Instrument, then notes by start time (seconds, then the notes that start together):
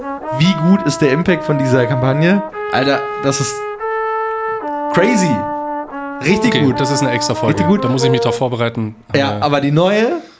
trombone
0.00 C#4
0.22 D#4
0.43 E4
1.26 D#4
2.52 G#4
3.79 A4
4.61 D4
5.90 C#4
6.27 A3
6.72 D4
7.33 D#4
7.55 D4
7.75 C4
7.98 A#3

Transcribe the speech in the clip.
wie gut ist der Impact von dieser Kampagne? Alter, das ist crazy. Richtig okay, gut. das ist eine extra Folge. Richtig gut. Da muss ich mich drauf vorbereiten. Ja, Äh, aber die neue,